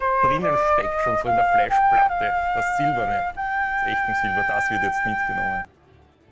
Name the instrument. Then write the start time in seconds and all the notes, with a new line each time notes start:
flute
0.00 C5
0.41 D5
0.81 D#5
1.25 F5
1.69 G5
2.08 F5
3.36 G5